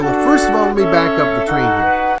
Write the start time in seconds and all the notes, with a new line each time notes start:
0.00 D4 F#4 A4 F#5
0.72 C#4 A4 C#5 E5
1.46 D#4 F#4 F#5
1.83 B4